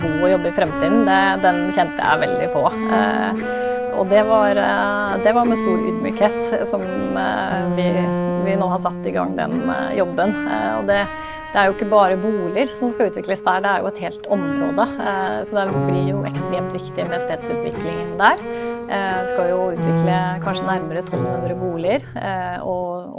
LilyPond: \new Staff \with { instrumentName = "double bass" } { \time 4/4 \tempo 4 = 88 d'4 cis'4 d'4 b4 | a4 b4 c'4. ais8 | a4 ais4 c'4 f4~ | f2 c'4 d'4 |
dis'4 gis2.~ | gis4 cis'4 gis4 cis4 | fis4 b8 ais8 gis4 ais4 | b4 e4 fis4 b,4 | }